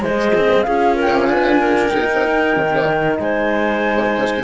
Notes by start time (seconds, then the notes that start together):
0.00 G#3 G#4 C5
0.07 D#5
0.34 C4
0.62 C#4 F4 G#4 F5
0.95 A#4
1.01 G5
1.17 G#5
1.28 D4 B4
1.60 A#4
1.89 D#4 G5
2.56 D#3
3.19 G#3 C5 G#5